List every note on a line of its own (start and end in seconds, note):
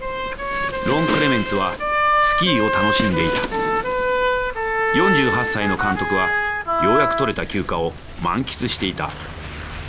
0.00 0.35 C5
0.37 0.71 C#5
0.71 1.76 C5
1.79 2.45 D5
2.45 3.12 C5
3.12 3.47 B4
3.50 3.83 A4
3.83 4.53 B4
4.54 5.59 A4
5.59 5.77 G#4
5.77 5.94 F#4
5.94 6.64 G#4
6.65 7.35 E4